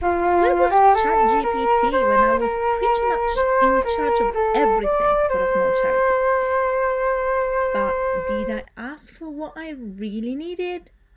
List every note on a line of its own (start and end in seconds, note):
0.01 0.70 F4
0.70 0.94 G4
0.94 1.42 A4
1.43 1.91 A#4
1.91 2.39 C5
2.40 3.35 A#4
3.35 3.83 C5
3.84 4.32 A#4
4.34 4.82 A4
4.82 5.29 D5
5.29 8.65 C5